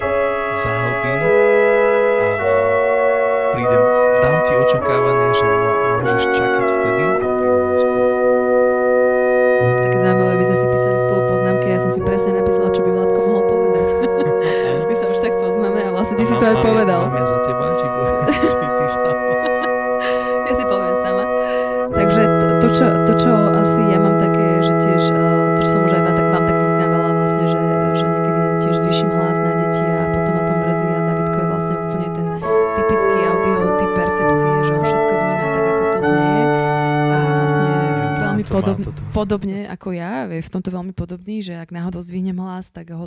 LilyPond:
<<
  \new Staff \with { instrumentName = "trumpet" } { \time 4/4 \tempo 4 = 50 e''2. dis''4 | cis''4 fis''8 e''8 dis''2~ | dis''2 cis''2~ | cis''2~ cis''16 dis''4.~ dis''16~ |
dis''2~ dis''16 e''4.~ e''16~ | e''1~ | e''2. cis''4 | d''4 e''4 fis''2 | }
  \new Staff \with { instrumentName = "horn" } { \time 4/4 cis''4 b'4 cis''4 b'4 | gis'4 fis'2.~ | fis'1~ | fis'4~ fis'16 ais'4 b'4.~ b'16~ |
b'1~ | b'1~ | b'2. a'4~ | a'1 | }
  \new Staff \with { instrumentName = "trombone" } { \time 4/4 gis'2 fis'2 | e'4 cis'4 b2~ | b2 ais2~ | ais4. fis'2~ fis'8~ |
fis'2~ fis'16 gis'4.~ gis'16~ | gis'1~ | gis'2. e'4 | d'4. cis'8 d'4 cis'4 | }
  \new Staff \with { instrumentName = "tuba" } { \time 4/4 cis'4 gis4 ais4 b4 | cis'4 ais4 b2 | b,2 fis2~ | fis2~ fis16 b4.~ b16~ |
b2~ b16 e4.~ e16~ | e1~ | e2. a8 g8 | fis8 d8 a4 d2 | }
>>